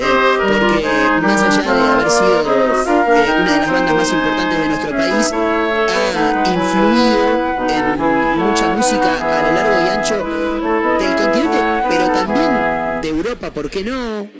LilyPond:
<<
  \new Staff \with { instrumentName = "flute" } { \time 4/4 \tempo 4 = 147 dis''4. d''8 c''4 ais'4 | c''4 d''4 dis''4 f''4 | g''2 gis''2 | e''2. fis''4 |
gis''4 fis''2~ fis''8 gis''8~ | gis''8 fis''2 e''4.~ | e''4 b'4 cis''8 dis''8 e''4 | fis''2 e''2 | }
  \new Staff \with { instrumentName = "oboe" } { \time 4/4 c''4 ais'4 gis'4 g'4 | f'2 dis'4 ais'4~ | ais'4 c''2. | gis'4 cis''2 b'4~ |
b'2. a'8 gis'8~ | gis'8 cis''4 b'8 fis'8 gis'4.~ | gis'4 b'4 a'4 gis'4 | cis''4 b'8 a'8 gis'2 | }
  \new Staff \with { instrumentName = "clarinet" } { \time 4/4 g'4. f'8 dis'4. d'8 | c'4 ais8 ais'8 gis'8 fis'8 f'8 d'8 | dis'1 | cis'8 dis'8 e'4 a'4 dis'4 |
e'2~ e'8 dis'4 e'8~ | e'4. dis'4 b4.~ | b4 e'2.~ | e'4 dis'4 b2 | }
  \new Staff \with { instrumentName = "bassoon" } { \time 4/4 c'4 g4 gis4 g4 | a4 ais4 c'4 d'8 ais8 | dis'8 d'8 c'8 ais8 gis2 | cis'8 b8 a4. b8 a8 gis8 |
fis8 e8 b4. b,4 e8~ | e8 a4 b4 e4.~ | e4 gis4 a8 b8 cis'8 b8 | a4 b4 e2 | }
>>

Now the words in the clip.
¿eh? porque más allá de haber sido eh, una de las bandas más importantes de nuestro país, ha influido en mucha música a lo largo y ancho del continente, pero también de Europa, ¿por qué no?